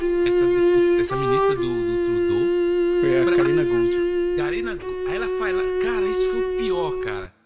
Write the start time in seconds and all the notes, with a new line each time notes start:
0.00 F4
1.09 G4
1.56 F4
4.81 F#4